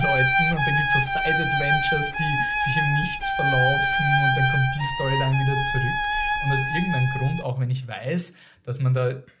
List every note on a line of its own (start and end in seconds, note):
0.00 0.53 G5
0.56 1.06 G#5
1.06 2.12 G5
2.13 3.20 G#5
3.20 4.79 G5
4.79 5.32 A#5
5.32 7.43 G#5